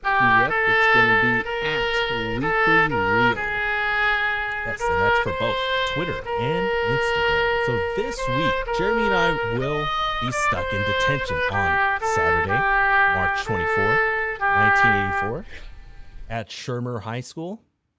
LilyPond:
\new Staff \with { instrumentName = "oboe" } { \time 4/4 \tempo 4 = 125 g'4 a'2 ais'4~ | ais'4 a'4 ais'4 gis'4~ | gis'2 ais'4 c''4~ | c''4 ais'2.~ |
ais'4 c''4 ais'2 | dis''4. d''8 c''4. b'8 | g'4 a'4 g'2 | a'2 g'2 | }